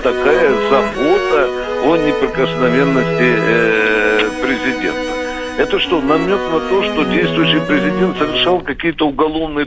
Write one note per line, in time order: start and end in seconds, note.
0.00 0.46 B3
0.00 0.45 F#4
0.00 0.93 B4
0.00 0.47 D#5
0.45 0.92 G#3
0.45 0.92 G#4
0.45 0.93 E5
0.93 1.40 A#3
0.93 1.62 F#4
0.93 1.40 C#5
0.93 1.39 F#5
1.40 2.33 B3
1.40 6.03 B4
1.40 2.34 D#5
1.62 1.86 G#4
1.88 2.33 A4
2.33 3.72 E3
2.33 3.71 G#4
2.33 3.70 E5
3.70 5.81 B3
3.70 5.80 D#4
3.70 6.03 F#5
5.83 6.29 A#3
5.83 6.29 C#4
6.03 6.72 F#4
6.03 6.27 E5
6.27 7.66 B3
6.27 6.51 B3
6.27 7.20 D#5
6.51 6.74 A#3
6.72 6.99 G#3
6.72 7.65 G#4
6.99 7.20 F#3
7.20 7.66 E3
7.20 8.14 C#5
7.66 8.13 F#3
7.66 8.13 A#3
7.66 8.65 F#4
8.13 8.59 B2
8.13 8.64 F#3
8.13 8.61 D#5